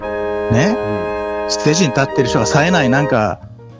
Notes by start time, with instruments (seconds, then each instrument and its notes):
0.00 tuba G#3, trombone D#4, horn C5, trumpet G#5
2.08 tuba G3, horn A#4, trumpet A#5
2.64 tuba G#3, horn C5